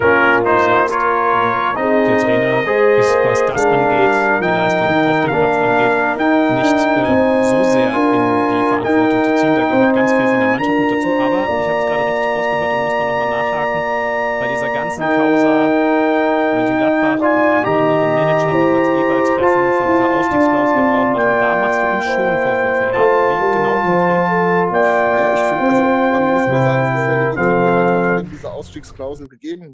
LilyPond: <<
  \new Staff \with { instrumentName = "trumpet" } { \time 4/4 \tempo 4 = 68 ais'8 c''8 cis''4 dis''2 | f''4 g''4 f''4 g''4 | gis''2 g''4~ g''16 gis''8. | ais''1~ |
ais''4 g''2~ g''8 gis''8 | ais''2 a''2 | g''2 a''2 | g''2. f''4 | }
  \new Staff \with { instrumentName = "horn" } { \time 4/4 f'4 ais'4 gis'8 ais'8 c''4 | ais'1 | c''4 ais'2 c''4 | ais'8 c''8 d''2.~ |
d''4 ais'2 dis''8 d''8 | dis''4 c''2 d''4~ | d''4 c''4. ais'8 c''8 a'8 | d''4 c''4. ais'8 a'4 | }
  \new Staff \with { instrumentName = "trombone" } { \time 4/4 cis'8 dis'8 f'4 dis'4 gis'4 | d'4 dis'4 d'4 dis'4~ | dis'4 f'4 dis'2 | f'1~ |
f'4 dis'2~ dis'8 f'8 | g'2 f'2~ | f'4 e'4 f'2~ | f'2 e'4 c'4 | }
  \new Staff \with { instrumentName = "tuba" } { \time 4/4 ais2 c'4 gis8 ais8 | gis8 g8 f8 dis8 ais4 dis'8 d'8 | c'4 d'4 dis'4 c'4 | d'4 ais2.~ |
ais4 dis'2. | dis4 e'4 f'8 e'8 d'8 c'8 | ais2 a8 g8 f4 | ais4 c'4 c4 f4 | }
>>